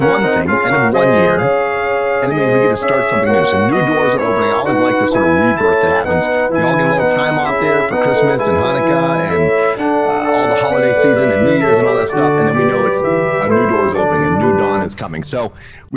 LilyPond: <<
  \new Staff \with { instrumentName = "trumpet" } { \time 4/4 \tempo 4 = 129 fis''4 f''4 dis''4 f''4~ | f''4 dis''4 e''4 fis''4 | dis''4 cis''4 fis''4 gis''4 | a''4 fis''4 gis''4 fis''4 |
e''4 fis''4 gis''2 | e''4 fis''2. | e''2 d''2 | e''4 c''4 d''4 b'4 | }
  \new Staff \with { instrumentName = "horn" } { \time 4/4 ais'4 gis'8 ais'8 c''4 cis''4~ | cis''4 c''4 cis''2 | b'4 ais'4 b'2 | cis''4 b'2. |
gis'4 b'2. | cis''4 a'4 d''2~ | d''4 cis''4 a'4 b'4~ | b'4. a'16 g'16 a'4 g'4 | }
  \new Staff \with { instrumentName = "trombone" } { \time 4/4 cis'8 dis'8 f'8 fis'8 gis'2~ | gis'2. fis'4~ | fis'4 e'4 fis'4 e'4~ | e'4 dis'4 e'4 dis'4 |
e'4 dis'4 e'2~ | e'4 d'4 a'4 b'4~ | b'4 a'8 g'8 fis'4 g'4~ | g'4 e'4 d'2 | }
  \new Staff \with { instrumentName = "tuba" } { \time 4/4 ais8 c'8 cis'4 fis8 f8 cis'4~ | cis'4 gis4 cis'4 ais4 | b4 cis'4 dis'4 e'4 | a4 b4 e4 b4 |
cis'4 b8 a8 gis8 fis8 e4 | a4 d'4. cis'8 b8 a8 | g8 e8 a4 d4 g8 fis8 | e8 g8 a8 g8 fis8 d8 g4 | }
>>